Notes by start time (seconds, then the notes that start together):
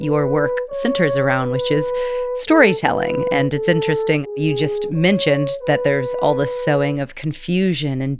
0.00 B4
0.68 C#5
1.39 B4
2.47 A4
2.83 B4
3.51 A4
4.22 G#4
4.93 C#5
5.60 B4